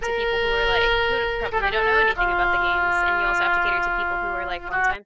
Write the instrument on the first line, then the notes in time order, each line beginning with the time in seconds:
oboe
0.01 A#4
1.52 A4
1.61 G4
1.71 A4
2.16 F4
4.71 F#4